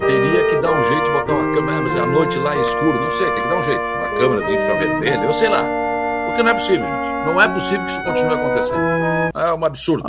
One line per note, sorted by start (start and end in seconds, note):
0.00 0.30 G3
0.00 0.64 G4
0.00 1.89 A#4
0.00 0.62 D#5
0.30 0.62 A3
0.62 1.26 A#3
0.62 1.26 F4
0.62 1.27 D5
1.26 1.90 D#3
1.26 1.88 G4
1.26 2.54 C5
1.88 2.53 F3
1.88 4.41 F4
1.88 2.53 A4
2.53 4.09 A#3
2.53 8.05 A#4
2.53 4.38 D5
4.09 4.41 G#3
4.38 5.05 D#4
4.38 5.01 D#5
4.45 4.74 G3
4.74 5.05 D#3
5.05 7.42 A#3
5.05 6.78 D4
5.05 7.42 F5
6.78 8.04 C#4
7.42 8.05 F#3
7.42 8.69 F#5
8.04 8.70 B3
8.04 8.68 D#4
8.04 9.31 B4
8.68 9.31 E3
8.68 9.00 E4
8.68 9.31 G#5
9.00 9.31 D#4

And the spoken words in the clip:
Teria que dar um jeito de botar uma câmera. Ah, mas à noite lá é escuro. Não sei, tem que dar um jeito. Uma câmera de infravermelho, eu sei lá. Porque não é possível, gente. Não é possível que isso continue acontecendo. É um absurdo.